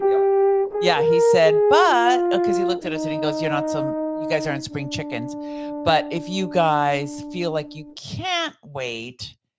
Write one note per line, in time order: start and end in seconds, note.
0.00 0.70 G4
0.71 0.94 G#4
0.95 1.42 A#4
1.42 1.86 G#4
1.86 2.80 F4
2.82 4.69 D#4
4.69 7.97 D4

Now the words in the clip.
Yep. Yeah, he said, but because he looked at us and he goes, "You're not some. You guys aren't spring chickens. But if you guys feel like you can't wait,